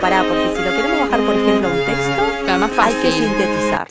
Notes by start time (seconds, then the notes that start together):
0.00 C4 D#4 G#4 D#5
0.54 C#4 F5
1.09 G#3 C4 D#5
1.61 C#3 C#4 F5
2.18 C#4
2.44 F#5
2.68 C4 D#4 G#5
3.25 G#3 C5